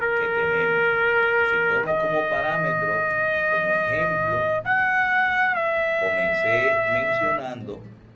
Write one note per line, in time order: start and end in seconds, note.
0.00 1.85 A#4
1.86 4.63 D#5
4.64 5.55 F#5
5.55 7.39 E5